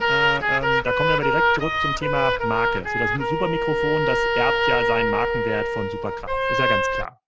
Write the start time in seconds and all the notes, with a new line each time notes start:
0.00 A#4
0.40 G#4
0.62 A#4
0.84 B4
1.21 A#4
1.59 D#5
2.01 B4
2.39 A#4
2.84 G#4
3.19 A#4
6.26 C5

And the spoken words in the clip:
Äh, ähm, da kommen wir aber direkt zurück zum Thema Marke. So, das Supermikrofon, das erbt ja seinen Markenwert von Supergraph. Ist ja ganz klar.